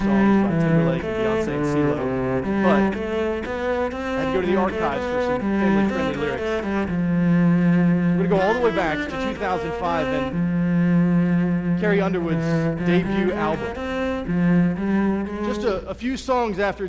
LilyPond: \new Staff \with { instrumentName = "cello" } { \time 4/4 \tempo 4 = 122 g4 e4 a4 d4 | c4 g4 a4 b4 | c'4 g8 a8 b4 g4 | c'8 ais8 a8 g8 f2~ |
f4 f'8 e'8 d'8 c'8 ais4 | c'4 f2.~ | f4 e4 f8 g8 gis8 ais8 | c'4 f4 g4 gis4 | }